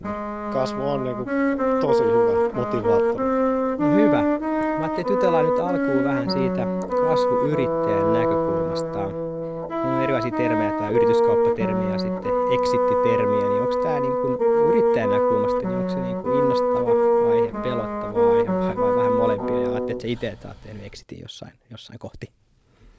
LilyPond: \new Staff \with { instrumentName = "bassoon" } { \time 4/4 \tempo 4 = 96 gis2 cis'8 c'8 ais4 | gis8 ais8 c'4 d'4 dis'4 | b4 cis'4 fis4 b4 | e2.~ e8 e'8~ |
e'8 dis'4 ais4 fis4 b8~ | b2. ais4 | b4 fis4 b4 ais4 | gis4 ais8 fis8 b4 b,4 | }